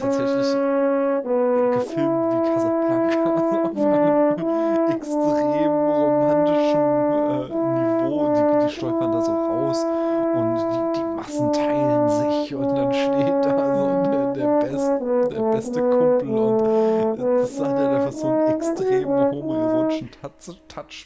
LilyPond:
\new Staff \with { instrumentName = "horn" } { \time 4/4 \tempo 4 = 96 cis'2 b4 e'4~ | e'2 d'4 e'4 | d'1 | e'4 d'4 e'2~ |
e'2 d'2 | cis'2. d'8 cis'8 | b8 a8 b4 a4. b8 | cis'4 dis'8. e'16 fis'8 cis'8 dis'4 | }